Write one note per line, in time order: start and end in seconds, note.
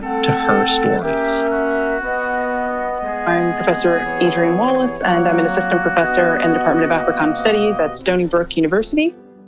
0.00 1.01 A3
0.00 1.00 C4
0.00 1.01 A4
0.00 1.00 F#5
1.00 2.01 A#3
1.00 2.00 C#4
1.00 1.50 G4
1.00 2.00 E5
1.50 3.00 F#4
2.00 5.00 B3
2.00 3.01 B3
2.00 4.02 D#5
3.01 4.01 G#3
3.01 5.00 G#4
4.01 5.01 E3
4.01 6.00 C#5
5.00 5.99 F#3
5.00 6.01 A#3
5.00 8.00 F#4
5.99 7.99 B2
5.99 6.97 B3
5.99 8.00 D#5
6.97 7.97 A#3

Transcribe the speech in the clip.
to her stories. I'm Professor Adrian Wallace, and I'm an assistant professor in the Department of Africana Studies at Stony Brook University.